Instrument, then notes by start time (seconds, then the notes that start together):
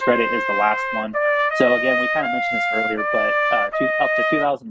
trumpet
0.00 C5
1.13 D5
1.50 D#5
2.22 F5
2.97 D5
3.72 D#5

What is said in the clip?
credit is the last one. So again, we kind of mentioned this earlier, but uh, to, up to two thousand